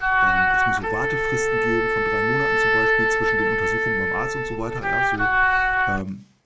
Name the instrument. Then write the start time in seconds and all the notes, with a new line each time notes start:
oboe
0.00 F#4
0.82 A4
4.81 G4
5.18 F#4